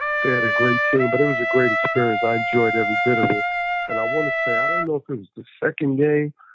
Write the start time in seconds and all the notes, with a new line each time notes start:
0.00 D5
0.99 E5
1.94 F5
3.88 E5